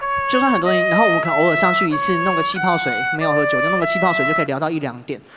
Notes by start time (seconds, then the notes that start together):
0.00 C#5
0.64 D#5
1.24 E5
1.91 C#5
2.55 F#5
3.20 D5
3.81 E5